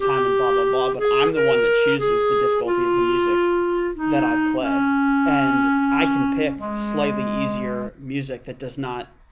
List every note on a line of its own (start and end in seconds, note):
0.00 0.97 G4
0.97 1.30 G#4
1.33 1.98 A#4
1.98 2.64 G#4
2.65 3.95 F4
3.95 4.59 D#4
4.59 6.57 C#4
6.57 7.89 G#3